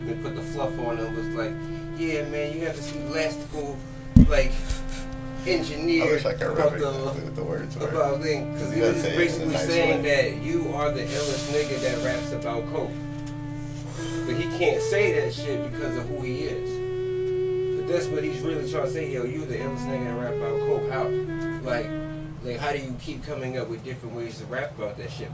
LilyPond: \new Staff \with { instrumentName = "viola" } { \time 4/4 \tempo 4 = 86 e'1 | d'4 c'2.~ | c'2.~ c'8 d'8~ | d'4. cis'4 d'4.~ |
d'1 | e'4 a'4 d'8 e'8 fis'4~ | fis'1 | b4 gis'4 fis'8 e'8 dis'4 | }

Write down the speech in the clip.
put the fluff on and was like, yeah man, you have this elastical like I engineer wish I could about remember the the words were. about thing because he was just say it in a basically nice saying way. that you are the illest nigga that raps about coke. But he can't say that shit because of who he is. But that's what he's really trying to say. Yo, you the illest nigga that rap about coke. How, like, like how do you keep coming up with different ways to rap about that shit?